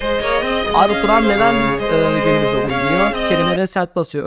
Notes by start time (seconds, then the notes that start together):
0.00 G#3 G#4 C5 D#5
0.20 A#3 C#5
0.41 C4 D#5
0.69 G#3
0.88 C#4 F5
1.15 C#5
1.21 C5
1.36 C#3 C#5
1.78 G#3 C5 D#5
2.68 C#4 C#5 F5
3.11 C4 D#5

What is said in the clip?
Abi Kur'an neden e, günümüzde uymuyor? Kelimelere sert basıyor.